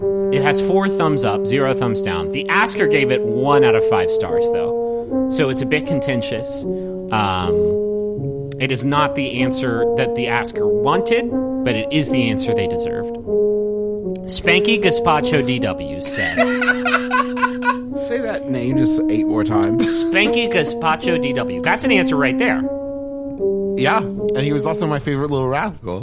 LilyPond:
\new Staff \with { instrumentName = "tuba" } { \time 4/4 \tempo 4 = 77 g2.~ g8 gis8~ | gis8 a4 ais4 c'4 cis'8~ | cis'8 fis4 gis4 cis4 cis'8 | c'8 ais4 gis8 ais8 c'8 cis'8 c'8 |
ais4 gis4 fis8 gis8 ais8 b8 | cis'4 b2 cis'4 | dis'4 e'4 ais4 b4 | c'4 cis'4 g4 gis4 | }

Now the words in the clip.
It has four thumbs up, zero thumbs down. The asker gave it one out of five stars, though, so it's a bit contentious. Um, it is not the answer that the asker wanted, but it is the answer they deserved. Spanky Gazpacho DW says. Say that name just eight more times. Spanky Gazpacho DW. That's an answer right there. Yeah. And he was also my favorite little rascal.